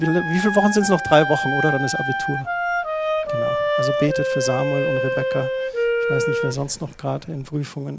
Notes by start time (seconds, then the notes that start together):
0.00 G#5
0.79 G5
2.44 F5
2.84 D#5
3.25 D5
4.08 C5
5.73 A#4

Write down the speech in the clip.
wie, wie viele Wochen sind es noch? Drei Wochen, oder? Dann ist Abitur. Genau. Also betet für Samuel und Rebecca. Ich weiß nicht, wer sonst noch gerade in Prüfungen